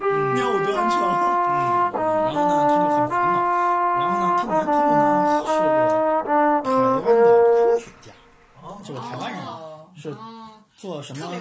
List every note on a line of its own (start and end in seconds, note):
0.00 0.75 G4
0.75 1.92 F4
1.97 2.33 D#4
2.33 3.10 D4
3.10 4.46 F4
4.49 4.65 D#4
4.65 5.43 D4
5.46 6.24 D#4
6.25 6.63 D4
6.63 7.02 C4
7.02 7.80 A#3